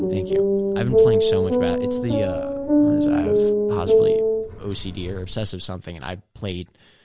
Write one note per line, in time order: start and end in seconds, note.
0.00 0.28 F#3
0.28 0.87 G3
0.91 1.48 A3
1.48 2.07 B3
2.09 2.67 C#4
2.67 3.23 D4
3.23 3.82 G#3
3.86 4.45 A3